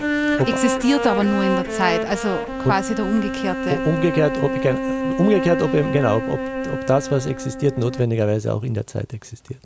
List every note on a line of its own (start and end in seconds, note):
0.00 0.41 D4
0.41 0.80 C4
0.80 1.21 A#3
1.24 1.65 C4
1.66 2.06 A3
2.06 2.47 A#3
2.47 8.01 C4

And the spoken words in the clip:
ob, existiert aber nur in der Zeit. Also quasi der umgekehrte. Umgekehrt, ob, umgekehrt, ob, genau, ob, ob das, was existiert, notwendigerweise auch in der Zeit existiert.